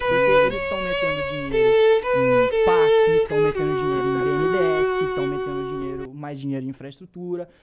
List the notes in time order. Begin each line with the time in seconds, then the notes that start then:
0.00 B4
0.50 C#5
1.51 A4
2.02 B4
2.50 A4
3.29 G#4
3.54 F#4